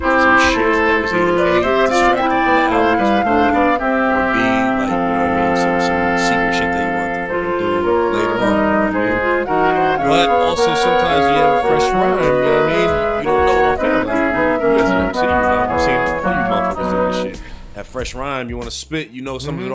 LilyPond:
<<
  \new Staff \with { instrumentName = "flute" } { \time 4/4 \tempo 4 = 111 c''2~ c''8 d''8 e''8 f''8 | g''4 f''2 e''4~ | e''4 f''2.~ | f''4. c''4 cis''4 dis''8~ |
dis''8 c''4 fis''4 f''4 fis''8~ | fis''8 f''4 fis''4 dis''4 e''8~ | e''8 fis''4 dis''8 e''2 | dis''4 cis''2 b'4 | }
  \new Staff \with { instrumentName = "oboe" } { \time 4/4 g'4 a'4. b'8 c''8 d''8 | e''16 d''8. c''8 b'8 c''8 d''8 g'4~ | g'4 a'2.~ | a'2~ a'8 ais'4.~ |
ais'8 gis'4 ais'8 c''8 cis''4.~ | cis''2~ cis''8 b'4.~ | b'8 cis''4 b'8 gis'4 ais'4 | fis'4 gis'4 fis'8 e'8 dis'4 | }
  \new Staff \with { instrumentName = "clarinet" } { \time 4/4 e'2 f'4 g'8 f'8 | e'2 d'4 c'4~ | c'1~ | c'4. f'2 dis'8~ |
dis'4 f'8 fis'4 gis'4 ais'8~ | ais'8 gis'4 fis'2 gis'8~ | gis'8 fis'4 dis'8 e'8 dis'8 cis'4 | b2 ais4 fis4 | }
  \new Staff \with { instrumentName = "bassoon" } { \time 4/4 c'4 a4 f4 c'4~ | c'8 b8 a8 g8 a8 b8 c'4 | c4 f2.~ | f2~ f8 ais8 gis8 g8~ |
g8 gis4 dis'4 cis'8 b8 ais8 | b8 cis'8 b8 ais8 fis8 b8 ais8 gis8~ | gis8 ais4 c'8 cis'8 b8 ais8 fis8 | b4 e4 fis4 b,4 | }
>>